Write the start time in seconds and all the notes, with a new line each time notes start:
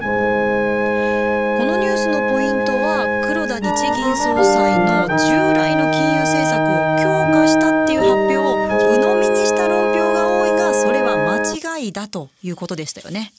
0.00 G#3 D#4 C5 G#5
3.61 D4 A#4 A#5
4.00 C4
4.17 D4
4.36 G3 F5
4.74 F3
5.08 D#3 D#4 G5
7.23 D#4
7.96 G3 A#5
8.69 G#3 C5 G#5